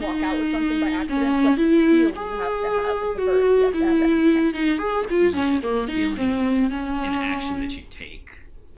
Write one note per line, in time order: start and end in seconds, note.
0.00 1.07 D#4
1.09 1.57 C#4
1.57 2.11 E4
2.15 3.18 G#4
3.18 3.71 F#4
3.73 4.53 E4
4.53 4.78 D#4
4.78 5.05 G#4
5.09 5.33 F4
5.33 5.60 C#4
5.62 5.88 A#3
5.88 6.15 D#4
6.16 6.70 C4
6.70 7.77 C#4